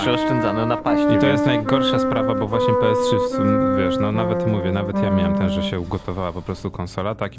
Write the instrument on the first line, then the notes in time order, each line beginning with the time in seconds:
bassoon
0.00 D#4
0.84 D4
1.64 C4
2.49 B3
3.29 C4
4.11 F3
4.91 G3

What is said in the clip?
przeoszczędzano na paście. I to więc... jest najgorsza sprawa, bo właśnie PS3, wiesz, no nawet mówię, nawet ja miałem ten, że się ugotowała po prostu konsola, tak,